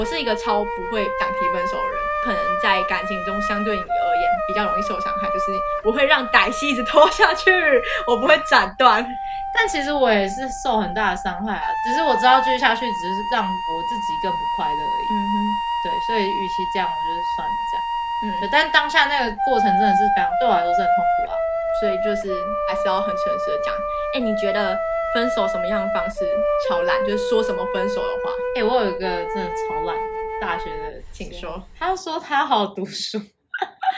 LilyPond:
\new Staff \with { instrumentName = "flute" } { \time 4/4 \tempo 4 = 62 ais'4 c''4 d''4 dis''4 | f''8 dis''8 d''4 dis''2~ | dis''4 g''2. | a''4 ais''2.~ |
ais''1 | g''4 f''4 e''4 d''4~ | d''4 e''2 d''8 c''8 | b'2 a'2 | }